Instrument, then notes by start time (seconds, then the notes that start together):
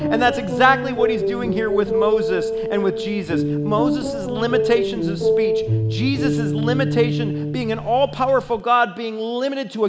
tuba
0.00 D4
0.25 C#4
0.49 B3
0.96 A3
1.18 G3
1.43 F#3
1.67 G3
1.86 A3
3.29 D3
3.75 D4
4.02 C#4
4.25 B3
4.50 A3
4.73 G3
4.95 E3
5.20 A3
5.66 A2
6.15 D3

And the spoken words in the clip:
And that's exactly what he's doing here with Moses and with Jesus. Moses' limitations of speech, Jesus' limitation being an all powerful God, being limited to a